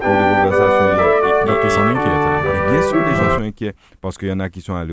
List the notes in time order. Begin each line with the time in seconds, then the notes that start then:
0.00 B3 D4 G4 G5
0.48 G3 B3 D5 F#5
0.97 A3 E4 E5
1.21 F#4 D5
1.45 G4 C#5 E5
1.94 D3 F#4 A4 D5
2.42 G3 G4 B4
2.90 E3 C#5 E5
3.16 C5